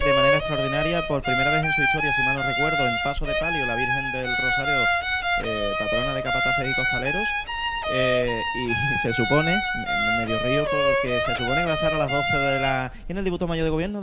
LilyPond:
\new Staff \with { instrumentName = "violin" } { \time 4/4 \tempo 4 = 149 cis''4 dis''2 f''4 | g''4 gis''4 f''2 | dis''8 gis''2 fis''4 f''8~ | f''8 fis''8 f''8 dis''2 f''8~ |
f''8 fis''4 gis''4 ais''4 dis''8~ | dis''8 ais''4 gis''4 fis''4.~ | fis''8 f''4 dis''4 cis''4 dis''8 | f''16 fis''16 f''8 dis''4 f''2 | }